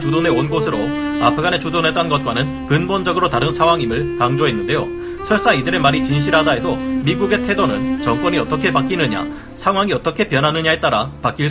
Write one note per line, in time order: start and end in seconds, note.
0.00 0.47 E4
0.48 0.70 A3
0.70 1.39 D4
1.39 3.27 C4
3.31 5.17 F4
5.17 5.62 G4
5.62 6.09 C4
6.09 6.56 D4
6.56 7.02 C4
7.05 7.51 B3
7.51 7.97 C4
7.97 8.44 D4
8.44 8.91 C4
8.91 9.38 D4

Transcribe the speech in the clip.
주둔해 온 곳으로 아프간에 주둔했던 것과는 근본적으로 다른 상황임을 강조했는데요. 설사 이들의 말이 진실하다 해도 미국의 태도는 정권이 어떻게 바뀌느냐, 상황이 어떻게 변하느냐에 따라 바뀔